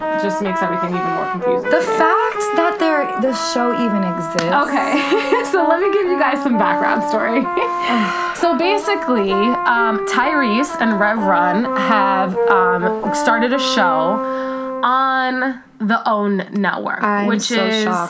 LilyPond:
\new Staff \with { instrumentName = "trombone" } { \time 4/4 \tempo 4 = 129 dis'4 e'4 fis'4 b8 b'8 | a'4 gis'4 fis'4 e'4~ | e'2 cis'2 | d'8 g'8 cis'4 d'4. e'8 |
f'2 e'8 d'8 e'4 | f'4 g'4 f'4 e'4 | d'4 c'4. ais4 a8 | d'4 c'2. | }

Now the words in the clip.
just makes everything even more confusing The fact that there this show even exists. Okay, so let me give you guys some background story. so basically, um, Tyrese and Rev Run have um, started a show on the OWN network, I'm which so is